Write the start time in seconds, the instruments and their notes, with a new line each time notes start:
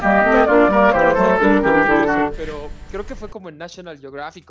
0.00 bassoon G3, clarinet A#3, oboe G4, flute D#5
0.23 bassoon A3, clarinet C4
0.46 bassoon A#3, clarinet D4, oboe F4, flute D5
0.68 bassoon G3, clarinet A#3, oboe A#4
0.91 bassoon E3, oboe G4, flute C5
1.14 bassoon F#3, clarinet A3, oboe A4
1.39 bassoon G3, clarinet D4, flute A#4
1.62 bassoon E3, clarinet C#4, oboe G4
1.72 clarinet D4
1.85 bassoon D3, clarinet E4, flute A4
2.06 clarinet D4, oboe F#4